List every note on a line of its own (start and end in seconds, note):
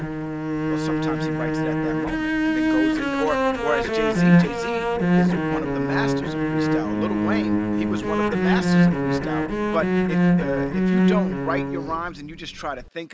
0.00 2.08 D#3
2.09 2.98 D#4
2.99 3.28 C#4
3.28 3.54 C4
3.54 3.84 A#3
3.86 4.15 A3
4.15 4.44 F3
4.44 5.00 A#3
5.00 5.30 F3
5.35 5.62 D#3
5.62 6.22 C#3
6.25 6.84 D#3
6.84 8.02 G#2
8.02 8.32 G#3
8.32 8.62 F#3
8.62 8.92 F3
8.92 9.21 C#3
9.23 9.49 D#3
9.49 9.79 G#3
9.81 10.09 F#3
10.09 10.39 F3
10.41 10.71 C#3
10.72 11.29 F#3
11.29 11.88 C#3